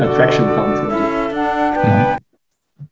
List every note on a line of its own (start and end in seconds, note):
0.00 0.90 D3
0.00 0.88 F#4
0.00 1.74 A4
0.00 0.89 D5
0.88 1.30 C#4
0.88 1.31 E4
0.88 1.33 E5
1.30 1.73 D4
1.30 2.18 D4
1.30 1.74 F#5
1.74 2.18 B3
1.74 2.18 B4
1.74 2.18 G5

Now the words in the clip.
attraction kant zitten. Mm